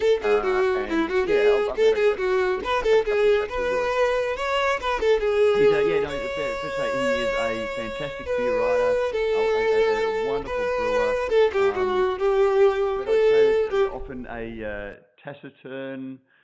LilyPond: \new Staff \with { instrumentName = "violin" } { \time 4/4 \tempo 4 = 138 a'8 gis'8 fis'4 e'8 fis'8 gis'4 | a'8 gis'8 fis'4 b'8 a'8 gis'4 | b'2 cis''4 b'8 a'8 | gis'2 cis''2~ |
cis''2. b'4~ | b'4 a'2. | b'2 a'8 g'8 fis'4 | g'2 a'4. g'8 | }